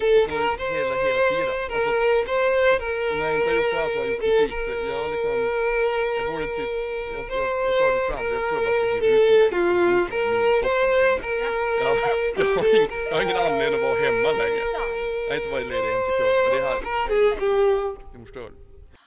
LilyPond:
\new Staff \with { instrumentName = "violin" } { \time 4/4 \tempo 4 = 107 a'8 ais'8 c''2 ais'4 | c''4 ais'2~ ais'8 a'8 | ais'1~ | ais'4 c''4. ais'4. |
a'4 f'4 ais'4 c''4 | ais'2 g'8 a'8 ais'4~ | ais'1 | c''2 ais'8 gis'8 g'4 | }